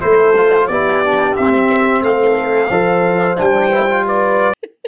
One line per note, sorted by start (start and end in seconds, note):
0.00 0.68 A3
0.00 0.34 E4
0.00 0.68 A4
0.00 0.67 C5
0.36 0.70 F4
0.67 1.36 B3
0.67 1.04 E4
0.67 2.03 G4
0.67 1.34 D5
1.04 1.37 D4
1.36 2.70 C4
1.36 2.01 C4
1.36 2.03 E5
2.01 2.69 A3
2.01 2.69 A4
2.01 3.38 F5
2.69 3.37 F3
2.69 3.37 A4
2.69 4.04 C5
3.37 4.54 G3
3.37 3.70 D4
3.37 4.06 G5
3.71 3.88 E4
3.88 4.54 F4
4.05 4.54 B4
4.05 4.54 D5